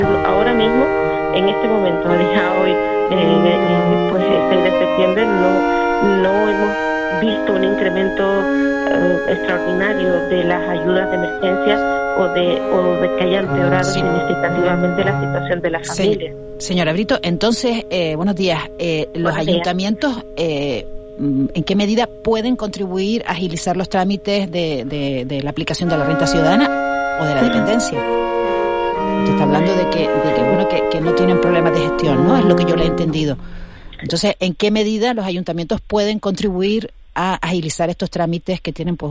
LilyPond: <<
  \new Staff \with { instrumentName = "clarinet" } { \time 4/4 \tempo 4 = 58 ais'2 c''4 d''4 | dis''4 f''4 g''4 gis''4~ | gis''2~ gis''8 fis''8 f''4 | dis''4 f''2 dis''4~ |
dis''1~ | dis''1~ | dis''4 f''2 cis''4 | dis''8 cis''8 c''4 ais'4 gis'4 | }
  \new Staff \with { instrumentName = "saxophone" } { \time 4/4 g'2 gis'2 | g'8 c''8 ais'2 gis'4~ | gis'1~ | gis'1~ |
gis'1~ | gis'1~ | gis'2. ais'4~ | ais'4 gis'4 f'2 | }
  \new Staff \with { instrumentName = "horn" } { \time 4/4 dis'2. f'4 | dis'4 f'4 dis'2 | cis'4 dis'8 cis'8 dis'4 cis'4 | c'4 cis'2 c'4~ |
c'1~ | c'1~ | c'4 cis'4. dis'8 f'4 | dis'2 cis'4 c'4 | }
  \new Staff \with { instrumentName = "double bass" } { \time 4/4 dis2 gis4 g8 f8 | c'4 d'4 dis'4 c'4 | cis'4 c'2 cis'4 | gis4 cis8 dis8 f8 cis8 gis4~ |
gis1~ | gis1~ | gis4 cis'4. c'8 ais8 gis8 | g4 gis4 ais4 f4 | }
>>